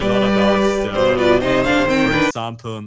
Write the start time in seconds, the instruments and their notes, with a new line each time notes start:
0.00 cello G3, viola G4, violin B4 D5
0.93 cello B2, violin C5
1.17 viola F4, violin B4 D5
1.40 cello C3, viola D#4, violin C5 D#5
1.63 cello D3, viola D4, violin F5
1.76 cello C3
1.84 cello D#3, viola C4, violin G5
2.11 viola D4, violin B4